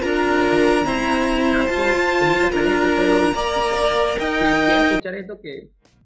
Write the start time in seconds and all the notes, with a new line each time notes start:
0.00 D4 F4 A#4 A#5
0.83 C4 E4 C5
1.66 F4 A5
2.51 D4 A#4 A#5
3.33 A#3 A#4 D5
4.19 D#4 D#5 G5